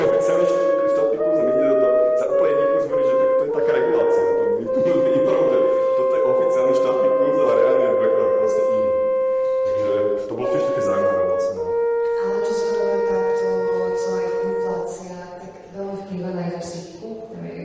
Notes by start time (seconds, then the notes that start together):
0.00 C#5
1.17 D#5
2.28 C#5
2.89 C5
3.48 A#4
4.65 C5
10.40 C#5
11.56 A#4